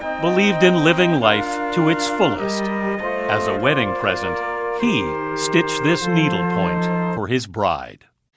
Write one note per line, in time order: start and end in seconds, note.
0.00 1.21 C4
0.00 1.20 D#4
0.00 1.18 D#5
0.00 1.20 G5
1.18 2.39 D4
1.18 2.37 F4
1.18 2.98 A#4
1.18 2.38 F5
2.37 2.99 G3
2.37 2.97 G4
2.37 3.58 D#5
3.00 3.60 A3
3.00 4.82 F4
3.00 4.20 C5
3.60 4.80 A#3
3.60 4.79 D5
4.20 6.00 A#4
4.79 6.01 D#3
4.79 5.99 G4
4.79 7.18 C5
5.99 7.18 F3
5.99 6.59 F4
5.99 7.18 A4
6.61 7.18 D#4